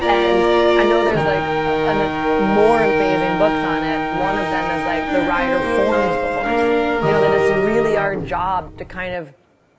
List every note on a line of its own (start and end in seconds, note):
0.00 1.13 A#3
0.00 1.12 F4
0.00 1.12 D5
0.00 1.13 A#5
1.12 4.22 D#3
1.12 6.43 D#4
1.12 5.32 A#4
1.12 5.90 G5
4.23 5.07 D#4
5.07 5.33 D4
5.33 5.61 C4
5.33 6.43 C5
5.63 5.89 A#3
5.89 6.45 G#3
5.89 7.01 F5
6.43 7.02 A#3
6.43 7.00 D4
6.43 8.11 A#4
7.01 8.15 D#3
7.01 8.13 G4
7.01 8.14 D#5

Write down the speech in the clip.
And I know there's like an, an, more amazing books on it. One of them is like the rider forms the horse. You know, that it's really our job to kind of